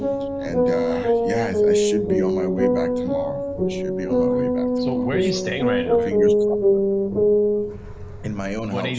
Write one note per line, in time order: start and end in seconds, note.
0.00 0.51 C#4
0.53 1.03 B3
1.03 1.52 A#3
1.52 2.03 G#3
2.07 2.57 F#3
2.57 3.06 B3
3.06 3.57 C#4
3.58 4.09 F#3
4.09 5.11 B3
5.11 5.59 F#3
5.59 5.85 B3
5.88 6.09 A#3
6.09 6.60 G#3
6.60 7.11 G3
7.14 7.65 G#3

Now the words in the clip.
And uh, yeah, I, I should be on my way back tomorrow. I should be on my way back tomorrow. so where are you staying right now? Fingers crossed. In my own What house.